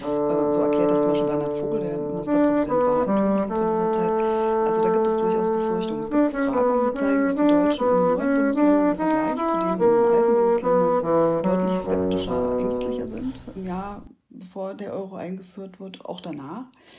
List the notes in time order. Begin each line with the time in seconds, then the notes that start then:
0.00 D3
2.25 D4
2.68 B3
3.05 G3
3.48 A3
6.09 D4
6.32 C#4
6.51 B3
6.93 C#4
7.35 D4
7.77 B3
8.16 C#4
8.54 D4
8.98 D#4
9.36 E4
9.78 A#3
10.62 B3
11.02 E3
11.42 F#3
11.83 F#2
12.25 B2